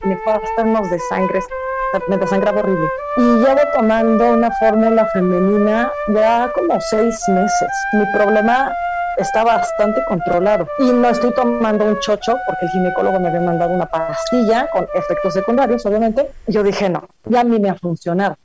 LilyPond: \new Staff \with { instrumentName = "flute" } { \time 4/4 \tempo 4 = 121 a'2 b'4 c''4 | b'4 c''4 d''4 e''4 | d''4 g''8 e''4 d''4.~ | d''4. e''4 f''4 g''8~ |
g''4. f''4 g''8 f''8 e''8~ | e''8 f''8 e''8 d''2 cis''8~ | cis''8 fis''2.~ fis''8 | e''2 d''2 | }